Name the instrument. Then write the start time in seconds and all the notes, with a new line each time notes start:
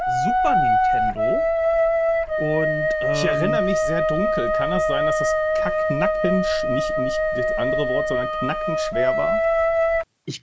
flute
0.00 F#5
1.15 E5
2.27 D#5
8.91 E5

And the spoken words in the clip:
Super Nintendo. Und, ähm, ich erinnere mich sehr dunkel. Kann das sein, dass das Kacknacken, nicht, nicht das andere Wort, sondern Knacken schwer war? Ich